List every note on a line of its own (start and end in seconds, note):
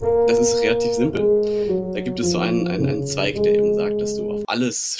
0.02 1.13 A#3
1.13 1.67 G#3
1.67 2.21 F#3
2.21 2.77 F3
2.79 3.34 C#3
3.34 4.45 G#3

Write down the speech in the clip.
das ist relativ simpel. Da gibt es so einen, einen, einen Zweig, der eben sagt, dass du auf alles